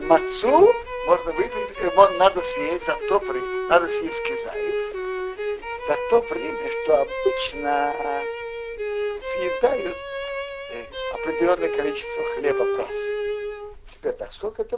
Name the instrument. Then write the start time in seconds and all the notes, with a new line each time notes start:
violin
0.00 F#4
0.44 G#4
0.63 A#4
0.85 B4
1.29 A#4
1.49 B4
1.74 C#5
2.35 B4
2.79 A#4
3.00 G#4
3.21 F#4
3.85 G#4
4.05 A#4
4.52 G#4
4.93 F#4
5.36 G#4
5.61 A#4
5.78 B4
6.22 A#4
7.06 C5
7.50 A#4
8.77 G#4
9.21 C5
9.62 C#5
10.92 C5
11.14 A#4
11.57 G#4
12.01 A#4
12.42 G4
12.87 G#4